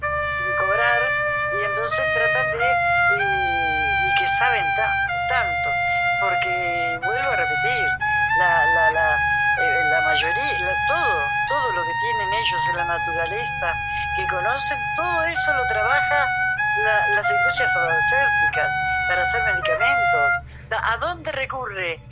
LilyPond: \new Staff \with { instrumentName = "trumpet" } { \time 4/4 \tempo 4 = 94 d''2. dis''4 | f''4 g''2. | f''2. fis''4~ | fis''8 gis''8 a''4 gis''4 fis''4 |
gis''2 ais''2 | gis''1 | fis''2 gis''4 f''8 fis''8 | gis''4 fis''4.~ fis''16 dis''16 f''4 | }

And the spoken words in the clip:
sin cobrar, y entonces tratan de, y que saben tanto, tanto, porque vuelvo a repetir, la, la, la, eh, la mayoría, la- todo, todo lo que tienen ellos en la naturaleza, que conocen, todo eso lo trabaja la- las industrias farmacéuticas para hacer medicamentos. ¿A dónde recurre